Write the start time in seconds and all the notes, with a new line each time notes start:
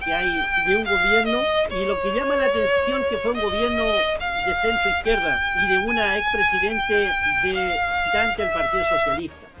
0.00 G5
0.85 F5
1.24 D#5
1.70 C#5
3.34 D#5
4.20 F5
5.05 G5
5.87 G#5
6.69 G5
7.54 F5
8.37 E5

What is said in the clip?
que hay de un gobierno y lo que llama la atención que fue un gobierno de centro izquierda y de una expresidente de del Partido Socialista.